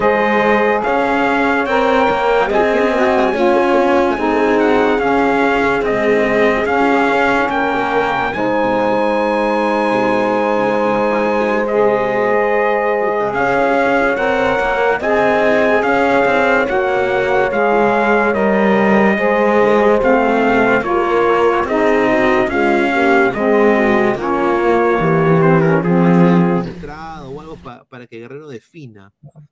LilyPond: <<
  \new Staff \with { instrumentName = "trumpet" } { \time 4/4 \tempo 4 = 72 dis''4 f''4 g''4 gis''4~ | gis''4. fis''8 f''4 dis''4 | f''4 g''4 gis''2~ | gis''2 dis''2 |
f''4 fis''4 gis''4 f''4 | fis''4 f''4 dis''2 | f''4 cis''4 dis''4 f''4 | dis''4 cis''4. c''16 ais'16 gis'4 | }
  \new Staff \with { instrumentName = "horn" } { \time 4/4 c''4 cis''2 dis''4 | cis''4 gis'2.~ | gis'4 ais'4 c''2~ | c''1 |
cis''2 dis''4 cis''4~ | cis''2. c''4~ | c''4 ais'4 gis'8 fis'8 f'8 g'8 | gis'8 fis'8 f'4 g'4 f'4 | }
  \new Staff \with { instrumentName = "saxophone" } { \time 4/4 gis'2 ais'4 gis'8 fis'8 | f'4 dis'4 cis'4 gis4 | cis'2 dis'2~ | dis'2 gis'2~ |
gis'4 ais'4 gis'2 | fis'4 gis'4 ais'4 gis'4 | c'4 f'4 dis'4 gis8 ais8 | c'4 cis'8 ais4 c'16 cis'16 c'4 | }
  \new Staff \with { instrumentName = "cello" } { \time 4/4 gis4 cis'4 c'8 ais8 c'4 | cis'4 c'4 cis'4 c'4 | cis'4 ais4 gis2~ | gis1 |
cis'4 c'8 ais8 c'4 cis'8 c'8 | ais4 gis4 g4 gis4 | a4 ais4 c'4 cis'4 | gis4 ais4 e4 f4 | }
>>